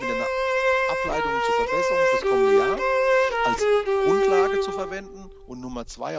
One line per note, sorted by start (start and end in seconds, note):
0.00 1.10 C5
1.12 1.66 A#4
1.66 2.21 C5
2.22 2.77 G4
2.77 3.30 C5
3.30 3.58 A#4
3.59 3.85 G#4
3.85 4.95 G4